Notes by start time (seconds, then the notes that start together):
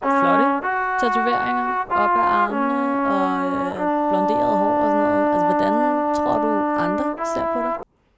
0.03 C#4
0.62 F#4
1.90 F4
2.50 C#4
3.75 D4
7.17 E4